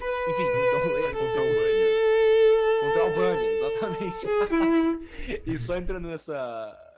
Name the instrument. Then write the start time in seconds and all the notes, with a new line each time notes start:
violin
0.00 B4
1.12 A4
4.24 G#4
4.51 E4